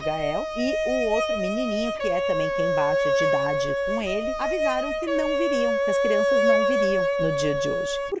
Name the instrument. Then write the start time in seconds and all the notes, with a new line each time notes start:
violin
0.00 D#5
1.99 C#5
4.05 D#5
5.06 C#5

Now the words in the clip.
Gael e o outro menininho que é também quem bate de idade com ele, avisaram que não viriam, que as crianças não viriam no dia de hoje. Por